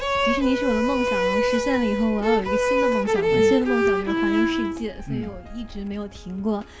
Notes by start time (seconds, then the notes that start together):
0.00 C#5
0.40 B4
2.21 A4
2.45 B4
3.05 A4
3.15 G4
3.22 A4
3.65 G4
4.06 E4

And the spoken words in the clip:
迪士尼是我的梦想，然后实现了以后，我要有一个新的梦想嘛，新的梦想就是环游世界，所以我一直没有停过。